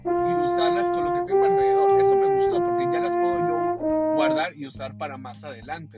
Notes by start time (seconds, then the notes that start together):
0.05 F4
1.29 G4
2.52 F4
3.80 D#4